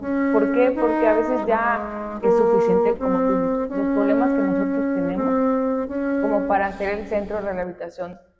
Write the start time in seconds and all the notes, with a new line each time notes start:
0.00 C#4
0.75 D#4
1.47 G#3
2.21 A#3
2.98 C4
3.68 C#4
5.15 C4
5.87 C#4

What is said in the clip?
¿Por qué? Porque a veces ya es suficiente, como tú dices, los problemas que nosotros tenemos como para ser el centro de rehabilitación